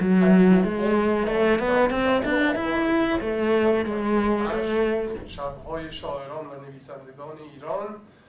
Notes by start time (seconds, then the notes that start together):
0.00 F#3
0.64 G#3
1.27 A3
1.59 B3
1.90 C4
2.24 D4
2.55 E4
3.20 A3
3.85 G#3
4.50 A3